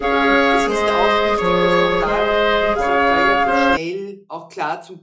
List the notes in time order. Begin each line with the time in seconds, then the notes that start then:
0.00 C#4 G#4 C#5 F5
0.67 G#3 C5 D#5
1.37 F3 C#5
2.05 G#3 C5 D#5
2.75 C#3 C#5 F5
3.46 C#4 C5